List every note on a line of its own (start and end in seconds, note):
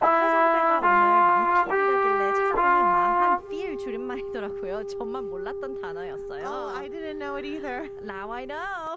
0.02 0.82 E4
0.82 1.67 F4
1.69 2.54 G4
2.56 3.39 F4
3.39 8.87 G4